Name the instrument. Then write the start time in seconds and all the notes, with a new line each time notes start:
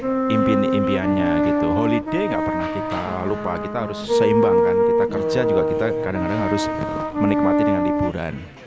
bassoon
0.00 C4
1.00 D4
2.04 D#4
3.05 G#3
4.07 A#3
5.08 D#3
6.12 D#4
7.13 D4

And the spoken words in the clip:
impian impiannya gitu holiday nggak pernah kita lupa kita harus seimbang kan kita kerja juga kita kadang-kadang harus menikmati dengan liburan